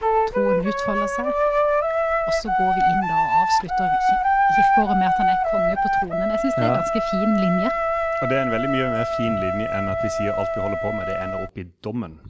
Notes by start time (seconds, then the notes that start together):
0.01 A4
0.32 B4
0.63 C#5
1.23 D5
1.81 E5
2.45 F#5
3.01 A5
3.67 F#5
4.23 G5
4.84 F#5
5.44 E5
5.75 G5
6.09 E5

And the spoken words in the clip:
troen utfolder seg. Og så går vi inn da og avslutter kirkeåret med at han er konge på tronen. Jeg syns det er Ja. en ganske fin linje. Og det er en veldig mye mer fin linje enn at vi sier alt vi holder på med, det ender opp i dommen.